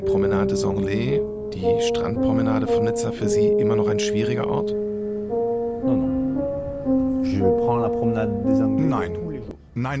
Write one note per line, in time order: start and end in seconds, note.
0.00 1.05 G3
1.05 1.58 G#3
1.62 2.15 A#3
2.15 2.66 C4
2.66 3.18 A#3
3.20 5.29 G#3
5.29 5.81 A#3
5.81 6.34 C4
6.35 6.84 C#4
6.84 7.37 C4
7.39 8.43 A#3
8.43 8.95 C4
8.95 9.47 G#3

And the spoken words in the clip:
Promenade des Anglais, die Strandpromenade von Nizza für Sie immer noch ein schwieriger Ort? Non, non. Nein. Nein,